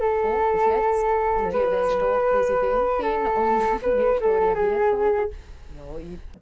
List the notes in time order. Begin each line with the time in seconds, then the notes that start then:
0.00 A4
1.52 B4
3.02 A4
3.81 B4
4.20 A4
4.54 G#4